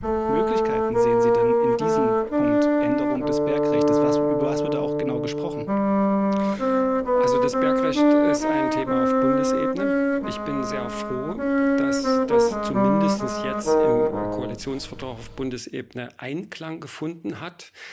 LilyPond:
\new Staff \with { instrumentName = "bassoon" } { \time 4/4 \tempo 4 = 132 a2 ais2 | a4 d'2 d4~ | d1~ | d8 g2 c'4 b8~ |
b8 c'4 d'4 dis'4 c'8~ | c'4. cis'4 gis4.~ | gis4 cis'4. c'8 ais8 gis8 | g4 gis4 dis4 gis,4 | }